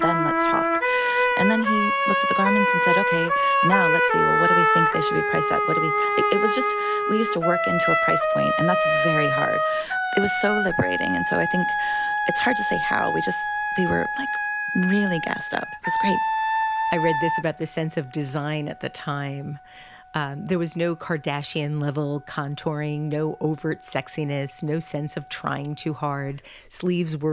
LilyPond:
\new Staff \with { instrumentName = "trumpet" } { \time 4/4 \tempo 4 = 73 e'4 b'4 cis''4 b'4 | cis''8 b'8 a'4 gis'2~ | gis'4 e''4 dis''2 | fis''4 gis''2.~ |
gis''2.~ gis''16 a''8.~ | a''4~ a''16 fis''2~ fis''8.~ | fis''1~ | fis''1 | }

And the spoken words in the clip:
then let's talk. And then he looked at the garments and said, okay, now let's see, well, what do we think they should be priced at? What do we, it was just, we used to work into a price point, and that's very hard. It was so liberating. And so I think it's hard to say how. We just, we were like really gassed up. It was great. I read this about the sense of design at the time. Um, there was no Kardashian level contouring, no overt sexiness, no sense of trying too hard. Sleeves were